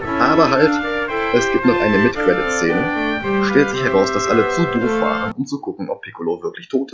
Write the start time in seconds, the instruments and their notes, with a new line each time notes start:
0.00 double bass C#4, clarinet E4, trumpet A4, oboe E5
0.56 double bass D4, clarinet D4, oboe F5
0.83 clarinet A#4, trumpet D5
1.07 double bass E4, clarinet A4, trumpet C5, oboe G5
1.35 clarinet G4
1.62 double bass F4, clarinet F4, oboe A5
1.87 double bass E4, clarinet G4
2.13 double bass D4, clarinet A4, trumpet D5, oboe F5
2.39 double bass C4
2.66 double bass B3, clarinet D4, oboe G5
2.94 double bass A3
3.22 double bass G3, clarinet G4, trumpet C5
3.48 trumpet B4, oboe F5
3.72 double bass C4, trumpet C5, oboe E5
4.28 double bass B3
4.79 double bass A3, clarinet A4, oboe F5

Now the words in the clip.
Aber halt, es gibt noch eine Mid-Credit-Szene, stellt sich heraus, dass alle zu doof waren, um zu gucken, ob Piccolo wirklich tot